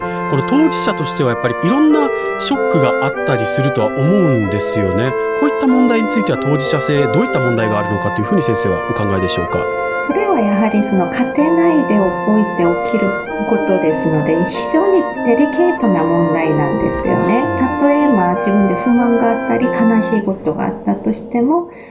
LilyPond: <<
  \new Staff \with { instrumentName = "trumpet" } { \time 4/4 \tempo 4 = 95 c''2 d''4 e''4 | f''4 g''4 e''2 | c''4 f''4 e''4 f''4 | a''4 d''4. dis''8 f''4 |
g''2 a''2 | f''4 g''4 a''4 ais''4 | a''4 ais''2 a''4~ | a''4 g''2 a''4 | }
  \new Staff \with { instrumentName = "horn" } { \time 4/4 a'2 ais'2 | c''4 d''4 c''4 b'4 | a'4. b'8 c''2~ | c''4 ais'2 c''4 |
d''4 c''2. | d''4 ais'4 c''4 d''4 | dis''4 d''4 c''2 | d''2 c''2 | }
  \new Staff \with { instrumentName = "trombone" } { \time 4/4 f'2. g'4 | c'4 g'2 e'4~ | e'4 f'4 g'4 c'4 | f'1~ |
f'4 e'4 f'2~ | f'4 dis'2 f'4 | dis'4 f'4 g'4 f'4~ | f'2 e'4 c'4 | }
  \new Staff \with { instrumentName = "tuba" } { \time 4/4 f2 ais4 a8 g8 | a4 b4 c'4 gis4 | a4 d'4 c'8 ais8 a8 g8 | f4 ais2 a4 |
ais4 c'4 f2 | ais4 dis'8 d'8 c'4 ais4 | c'4 d'4 e'4 f'8 e'8 | d'8 c'8 ais4 c'4 f4 | }
>>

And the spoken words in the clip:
この当事者としてはやっぱりいろんなショックがあったりするとは思うんですよね。こういった問題については当事者性どういった問題があるのかというふうに先生はお考えでしょうか？それはやはりその家庭内でおいて起きることですので非常にデリケートな問題なんですよね。例えば自分で不満があったり悲しいことがあったとしても